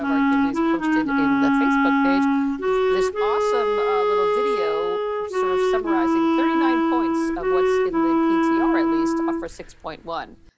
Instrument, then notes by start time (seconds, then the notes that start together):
clarinet
0.00 C#4
0.52 E4
0.78 D#4
1.04 C#4
2.59 F#4
3.13 G#4
5.30 F#4
5.82 E4
7.38 F#4
7.89 E4